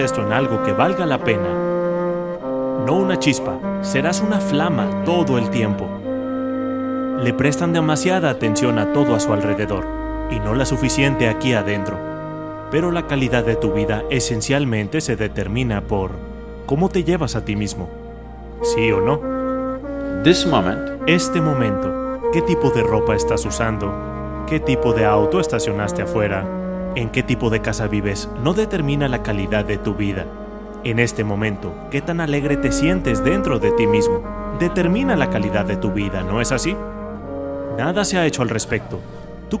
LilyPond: \new Staff \with { instrumentName = "bassoon" } { \time 4/4 \tempo 4 = 50 c'4 f4 c4 g4~ | g4 c'2 d'4 | dis'2. dis4 | gis2.~ gis8 ais8 |
c'8 cis'4 c'4 ais4 gis8~ | gis8 dis4 f8 fis8 gis4.~ | gis2. cis'8 c'8 | ais8 gis8 fis4 gis4 cis4 | }